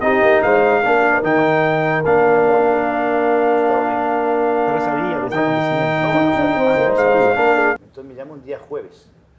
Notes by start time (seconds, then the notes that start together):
0.00 C4 D#4 G4 D#5
0.22 A#3
0.42 G#3 C5 F5
0.82 A#3 D4 A#4
1.22 D#3 D#4 G5
2.04 A#3 D4 F5
5.30 D#3 D#4 G5
6.11 D#4
6.35 D4
6.55 C4 C5
6.76 A#3
6.96 G#3 F5
7.35 A#3 D4 A#4
7.54 G#4